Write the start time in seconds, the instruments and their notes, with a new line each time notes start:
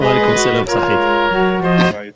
0.00 cello G#3, saxophone G#4, oboe B4, clarinet D#5
0.33 saxophone F#4
0.63 cello A#3, saxophone F4, oboe A#4, clarinet C#5
0.96 cello G#3
1.30 cello F#3, saxophone F#4
1.59 cello F3, oboe C5, clarinet D#5